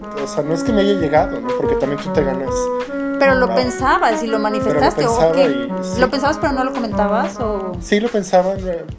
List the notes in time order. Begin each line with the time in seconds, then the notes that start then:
0.00 G#3
0.41 C#4
1.42 B3
1.61 A#3
1.83 G#3
2.04 F#3
2.43 B3
2.87 C#4
3.24 F#3
3.64 F#4
3.85 F4
4.08 D#4
4.25 C#4
4.48 C4
4.85 G#3
5.27 C#4
5.68 F#3
6.11 G#3
6.47 C#3
6.90 G3
7.33 G#3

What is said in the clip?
o sea, no es que me haya llegado, ¿no? Porque también tú te ganas Pero lo Ah. pensabas y lo manifestaste, ¿o pensaba qué? y- sí. ¿Lo pensabas pero no lo comentabas? ¿O...? Sí, lo pensaba,